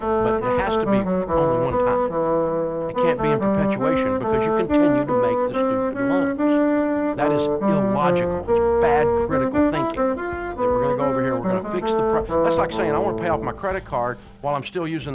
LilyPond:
\new Staff \with { instrumentName = "bassoon" } { \time 4/4 \tempo 4 = 142 a4 b8 a8 g8 fis8 e4 | b4 e2 b8 a8 | g4 c'4 a4 d'4 | b4 c'4 cis'4 d'4~ |
d'4 d4 g4 f4 | ais2 c'8 d'8 e'8 c'8 | f'4 b4 c'4 fis8 gis8 | a4 e4 a,2 | }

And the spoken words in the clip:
but it has to be only one time. It can't be in perpetuation because you continue to make the stupid loans. That is illogical. It's bad critical thinking. That we're going to go over here and we're going to fix the price. That's like saying I want to pay off my credit card while I'm still using